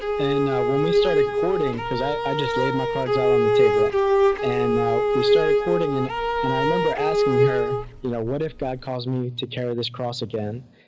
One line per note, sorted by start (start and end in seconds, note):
0.00 1.74 G#4
1.77 3.06 A#4
3.06 3.92 G#4
3.92 4.35 G4
4.37 6.09 G#4
6.09 6.96 A#4
6.97 7.84 G#4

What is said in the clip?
and uh, when we started courting because I, I just laid my cards out on the table. And uh, we started courting and, and i remember asking her you know what if god calls me to carry this cross again?